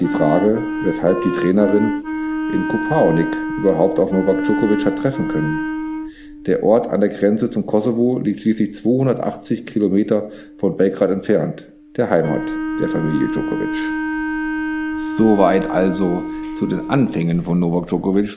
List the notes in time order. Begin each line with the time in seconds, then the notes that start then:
0.00 D4
0.50 D#4
1.03 F4
1.53 D4
2.02 D#4
4.07 D4
5.09 D#4
6.10 D4
12.20 D#4